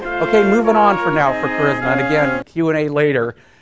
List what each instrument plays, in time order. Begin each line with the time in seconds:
0.00 cello A3, horn F4, oboe C5, trumpet F5
0.60 cello A#3, oboe A#4, trumpet C#5
1.19 cello C4, horn D#4, oboe G#4, trumpet D#5
1.80 horn C#4, cello C#4, trumpet F5
2.15 horn C4